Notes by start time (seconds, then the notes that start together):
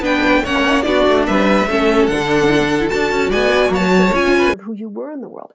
0.00 B3 D4 B4 G5
0.44 A#3 C#4 C#5 F#5
0.82 B3 D4 F#4 D5
1.07 A3
1.26 G3 B4 E5
1.66 A3 C#4 A4
2.06 D3 D4 F#5
2.80 E4
2.87 F#4 A5
2.93 D4
3.11 C#4
3.29 B3 D5 G#5
3.69 F#3 C#5 A5
4.12 C#4 F4 G#5
4.38 B4